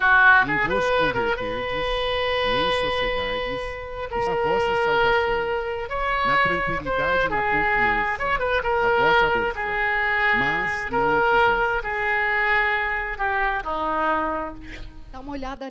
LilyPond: \new Staff \with { instrumentName = "oboe" } { \time 4/4 \tempo 4 = 132 fis'4 gis'8 b'4 ais'8 b'4~ | b'1~ | b'4 ais'2.~ | ais'4 cis''2 c''4 |
gis'2 cis''8 b'8 ais'4~ | ais'4 gis'2. | ais'2 gis'2~ | gis'4 g'4 dis'2 | }